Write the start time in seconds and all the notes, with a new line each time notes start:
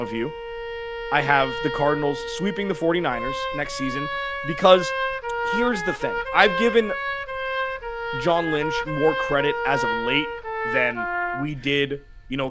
0.00 A#4
3.10 C5
3.63 C#5
4.69 C5
5.22 A#4
5.71 G#4
6.00 A#4
6.24 C5
6.78 C#5
7.26 C5
7.81 A#4
8.34 G#4
8.59 A#4
8.86 C5
9.37 A#4
10.43 A4
10.94 F4